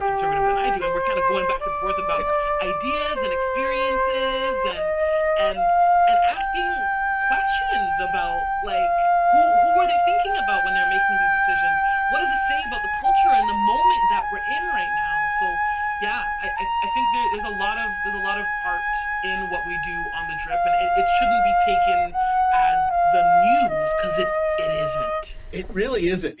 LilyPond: \new Staff \with { instrumentName = "flute" } { \time 4/4 \tempo 4 = 76 g'4 c''4 d''2 | c''2 dis''4 f''4 | g''2. f''4~ | f''4 g''2. |
gis''8 g''8 ais''4 gis''2~ | gis''4 ais''4 gis''2~ | gis''2 f''2 | fis''4 f''4 dis''2 | }